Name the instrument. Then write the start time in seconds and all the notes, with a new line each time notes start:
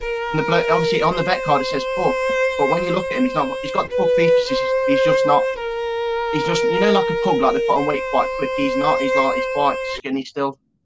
violin
0.01 A#4
1.11 C5
3.90 B4
4.45 C5
5.56 A#4
7.75 C5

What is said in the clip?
and the bloke obviously on the vet card it says pug, but when you look at him, he's not. He's got the pug features. He's, he's just not. He's just you know like a pug, like they put on weight quite quick. He's not. He's like he's quite skinny still.